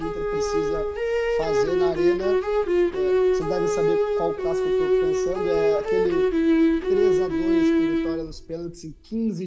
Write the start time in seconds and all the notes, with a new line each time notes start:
0.00 G#4
0.96 A#4
1.43 G#4
1.67 F#4
1.95 F4
2.20 F#4
2.42 G#4
2.67 F4
2.93 F#4
3.41 G#4
4.37 F#4
5.35 G#4
5.84 A4
6.10 F#4
6.31 E4
6.82 F#4
7.29 E4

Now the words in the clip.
o Inter precisa fazer na arena. É, vocês devem saber qual clássico eu estou pensando. É aquele 3 a 2 com vitória nos pênaltis em 15